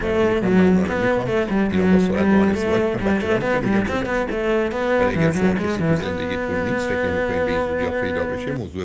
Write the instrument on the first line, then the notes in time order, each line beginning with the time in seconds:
cello
0.01 A3
0.42 F#3
0.88 B3
1.26 A3
1.50 G3
1.71 F#3
2.15 G3
2.54 A3
3.00 G3
3.21 A3
3.41 B3
3.64 G3
3.87 C4
4.05 B3
4.30 A3
4.71 B3
5.14 E3
5.34 F#3
5.58 G#3
5.79 E3
6.02 B3